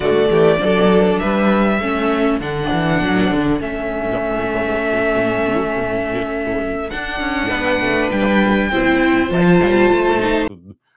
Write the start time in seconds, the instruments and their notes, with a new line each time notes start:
0.00 cello D3, viola A3, violin F#4 D5
0.29 cello E3, violin G4
0.57 cello F#3, viola D4, violin A4
1.18 cello G3, violin B4 E5
1.80 cello A3, viola C#4, violin A4
2.40 cello D3, viola D4, violin F#5
2.72 cello E3
3.02 cello F#3
3.30 cello D3
3.59 cello A3, viola C#4, violin E5
6.90 viola D4, cello D4, violin F#5
7.20 cello C#4
7.49 cello B3, violin B4
7.80 cello A3
8.11 cello G3, violin G5
8.70 cello C4, viola E4, violin C5
9.28 cello F3, viola F4, violin A5
9.62 cello G3
9.91 cello A3
10.18 viola D#4